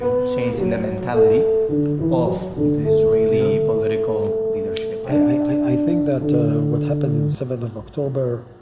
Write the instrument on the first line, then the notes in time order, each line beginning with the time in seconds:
tuba
0.01 B3
0.58 F#3
1.13 A3
1.69 D3
1.99 E3
2.24 F#3
2.57 D3
2.83 A3
5.09 D4
6.21 D3